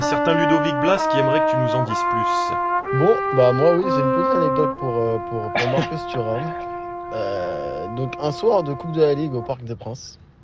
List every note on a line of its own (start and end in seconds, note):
0.00 0.95 D4
0.96 1.88 D#4
1.88 2.83 F4
2.84 3.79 G4
3.81 4.75 C4
4.75 9.52 F4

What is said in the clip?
certain Ludovic Blas qui aimerait que tu nous en dises plus. Bon, bah moi oui, j'ai une petite anecdote pour, euh, pour, pour Marcus Thuram. Euh, donc un soir de Coupe de la Ligue au Parc des Princes,